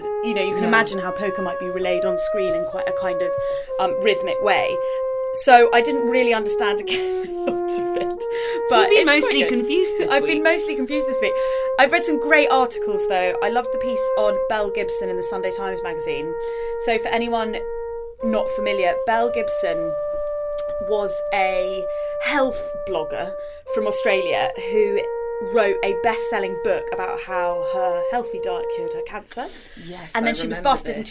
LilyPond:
\new Staff \with { instrumentName = "horn" } { \time 4/4 \tempo 4 = 66 gis'4 cis''4 dis''4 cis''4 | c''2 ais'4 gis'8 fis'8 | f'4 ais'4 gis'2 | c''4 ais'4 gis'8 ais'8 c''4 |
ais'1 | c''4 d''2.~ | d''2 c''4 ais'4~ | ais'2 c''4 ais'4 | }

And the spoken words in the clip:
You know, you can Yeah. imagine how poker might be relayed on screen in quite a kind of um, rhythmic way. So I didn't really understand again a lot of it. But been it's quite mostly confused this I've week? been mostly confused this week. I've read some great articles though. I loved the piece on Belle Gibson in the Sunday Times magazine. So for anyone not familiar, Belle Gibson was a health blogger from Australia who wrote a best-selling book about how her healthy diet cured her cancer. Yes, And I then she was busted in this.